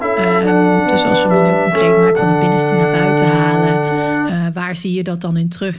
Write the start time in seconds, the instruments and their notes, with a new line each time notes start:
0.00 tuba C#4, trombone E4, horn A4, trumpet E5
0.42 tuba D4, trombone D4, trumpet F#5
0.84 tuba B3, horn B4
1.29 tuba G3, trumpet E5
1.71 tuba A3, trombone C#4, horn A4
2.15 tuba D3, trombone D4, trumpet F#5
3.88 tuba D4